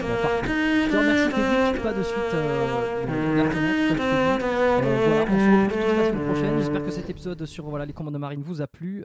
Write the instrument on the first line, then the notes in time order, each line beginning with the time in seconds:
cello
0.00 A#3
0.46 D#4
0.89 D4
1.30 C4
1.76 A#3
3.07 D#3
3.53 D#4
3.97 C4
4.40 B3
4.83 A3
5.27 G3
5.70 A3
6.13 D3